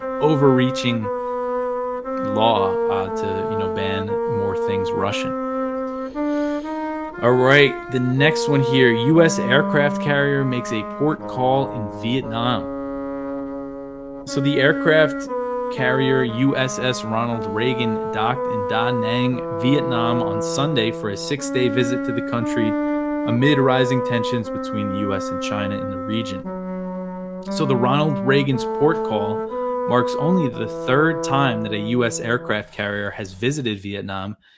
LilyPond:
\new Staff \with { instrumentName = "bassoon" } { \time 4/4 \tempo 4 = 59 c'4 b4 c'8 ais8 a4 | ais4 c'4 d'8 dis'8 f'4 | ais4 g4 gis4 gis,4 | cis2 cis'4 b8 a8 |
gis4 a4 b4 e4~ | e4 cis'4 d'4 b4 | c'2 fis4 g4 | a4 b4 e2 | }